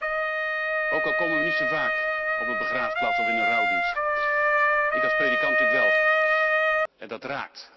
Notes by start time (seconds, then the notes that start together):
0.01 D#5
2.95 F5
3.95 D5
4.90 D#5